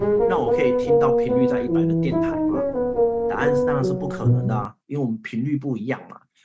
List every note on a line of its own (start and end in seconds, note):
0.00 0.19 G#3
0.19 0.40 A#3
0.46 0.86 B3
0.86 1.28 A#3
1.28 1.68 B3
1.68 2.10 E3
2.11 2.30 E4
2.30 2.51 D#4
2.54 2.73 C#4
2.73 2.94 B3
2.95 3.37 A#3
3.41 3.80 B3
3.80 4.23 F#3
4.24 4.65 B2